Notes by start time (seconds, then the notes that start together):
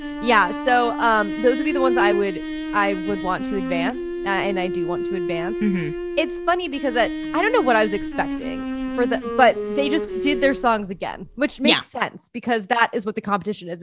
0.00 D4
1.13 D#4
1.69 F4
2.23 D#4
3.36 C4
3.93 F4
6.71 D#4
8.12 C#4
8.41 C4
9.22 A#3
9.51 G#3
10.08 F#3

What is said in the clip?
Yeah. So um, those would be the ones I would I would want to advance, uh, and I do want to advance. Mhm. It's funny because I, I don't know what I was expecting for the, but they just did their songs again, which makes sense because that is what the competition is.